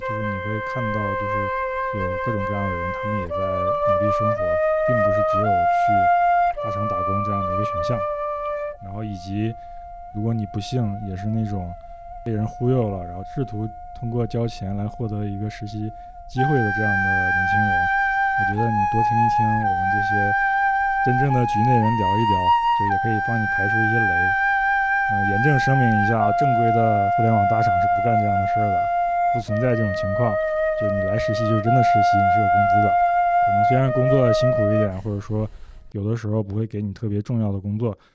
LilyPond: \new Staff \with { instrumentName = "flute" } { \time 4/4 \tempo 4 = 55 c''2. d''4 | dis''4 f''4 d''2 | f''1~ | f''2. g''4~ |
g''4 gis''4 g''4. gis''8 | ais''4 g''2. | f''2. dis''4~ | dis''4 f''2 dis''4 | }